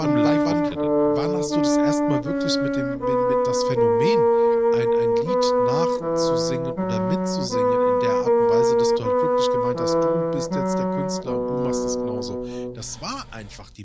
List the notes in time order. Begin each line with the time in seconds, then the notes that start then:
0.00 D4
0.74 D3
1.48 D4
2.23 C#4
3.00 B3
3.74 A#3
5.24 B3
5.99 E3
6.75 F#3
7.49 B3
8.24 A#3
9.02 B3
9.74 E3
10.49 F#3
11.23 B2